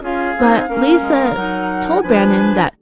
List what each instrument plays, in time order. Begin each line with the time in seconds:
0.00 bassoon C#4, clarinet F4, oboe G#4, flute F5
0.37 bassoon C4, clarinet D#4
0.67 bassoon A#3, clarinet C#4, oboe A#4
1.01 bassoon G#3
1.35 bassoon F#3, clarinet D#4, flute F#5
2.00 bassoon F3, clarinet D4, oboe B4, flute G#5